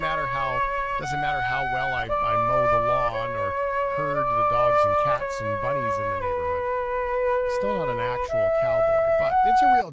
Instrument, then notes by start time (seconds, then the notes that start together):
flute
0.00 C#5
1.01 F#5
2.07 D5
3.12 C#5
4.14 D5
5.19 C#5
6.20 B4
8.28 E5
9.30 F#5